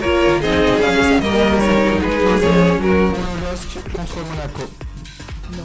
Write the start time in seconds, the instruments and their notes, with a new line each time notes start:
0.00 cello A#3, viola F4, violin A#4 C#5
0.40 cello C4, viola D#4, violin G#4 D#5
0.81 cello C#4, viola C#4, violin F5
1.20 cello G3, viola A#3, violin A#4 D#5
1.59 viola D#4, violin C#5
2.01 cello G#3, violin G#4 B4
2.22 cello F#3
2.40 cello F3, viola C#4, violin C#5
2.77 cello F#3, violin F#4 A#4